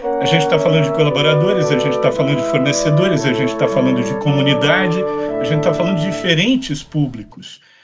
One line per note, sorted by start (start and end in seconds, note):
0.00 1.06 A#3
0.00 1.05 C#4
0.00 1.05 C#5
0.00 0.54 F#5
0.55 1.07 E5
1.06 1.59 B3
1.06 2.11 F#4
1.06 3.14 B4
1.06 2.13 D5
1.61 2.12 A3
2.11 3.17 G#3
2.11 4.19 E4
2.11 2.64 E5
2.64 3.17 D5
3.14 3.70 A3
3.14 6.29 A4
3.14 4.22 C#5
3.70 4.23 G3
4.19 4.75 F#3
4.19 6.29 D4
4.19 5.27 D5
4.75 5.27 D3
5.27 6.32 A2
5.27 6.32 E5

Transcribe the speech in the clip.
A gente está falando de colaboradores, a gente está falando de fornecedores, a gente está falando de comunidade, a gente está falando de diferentes públicos.